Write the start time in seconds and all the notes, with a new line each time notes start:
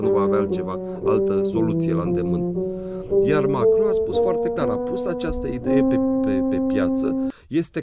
0.01 G3
0.49 F#3
1.03 G3
1.53 E3
2.05 F3
2.54 F#3
3.10 G3
3.59 A3
4.12 A#3
4.59 B3
5.65 C4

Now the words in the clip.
nu va avea altceva, altă soluție la îndemână. Iar Macron a spus foarte clar, a pus această idee pe, pe, pe piață, este